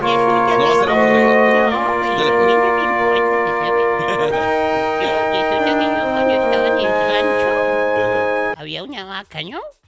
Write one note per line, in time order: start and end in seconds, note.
0.00 0.87 A#3
0.00 0.86 F4
0.00 0.86 A#4
0.00 0.87 C#5
0.86 1.72 A3
0.86 1.72 F#4
0.86 1.72 C5
0.86 1.70 D#5
1.70 4.29 A#3
1.70 4.29 F4
1.70 6.00 A#4
1.70 4.27 D5
4.30 5.57 D#4
4.30 8.54 D#4
4.30 6.83 G5
5.57 6.00 D4
6.01 6.42 C4
6.01 8.54 C5
6.42 6.82 A#3
6.82 8.54 G#3
6.82 8.54 G#5